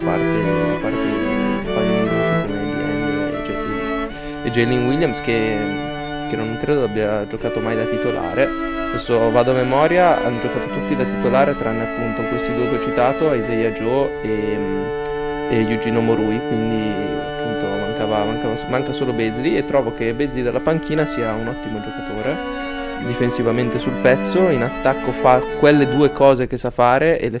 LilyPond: <<
  \new Staff \with { instrumentName = "violin" } { \time 4/4 \tempo 4 = 73 b'4 cis''4 d''8 e''8 fis''4 | e''4 fis''2.~ | fis''4 d''4 e''4 fis''4~ | fis''4 e''2.~ |
e''4 fis''2.~ | fis''1~ | fis''4. e''8 fis''2~ | fis''4 e''2 fis''4 | }
  \new Staff \with { instrumentName = "violin" } { \time 4/4 g'8 fis'8 e'4 fis'8 g'8 a'4~ | a'1~ | a'1 | b'2 a'2~ |
a'1~ | a'1~ | a'2. cis''4 | fis'4 b'4 a'2 | }
  \new Staff \with { instrumentName = "viola" } { \time 4/4 e'8 d'8 cis'8 b8 a4 d'4~ | d'8 cis'8 d'2.~ | d'4 fis'4 e'4 d'4~ | d'2 cis'2~ |
cis'4 d'2.~ | d'1~ | d'2. cis'4 | d'2 cis'4 a4 | }
  \new Staff \with { instrumentName = "cello" } { \time 4/4 e4 a8 g8 fis8 e8 d4 | a4 d2.~ | d4 d'4 cis'4 d'8 cis'8 | b8 a8 g4 a2~ |
a4 d2.~ | d1~ | d4 d'4. cis'8 b8 ais8 | b8 a8 g4 a4 d4 | }
>>